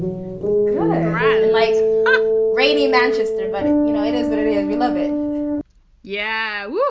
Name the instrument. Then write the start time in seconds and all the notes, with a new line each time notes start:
tuba
0.00 F#3
0.42 G#3
0.77 E3
1.19 A3
3.60 D4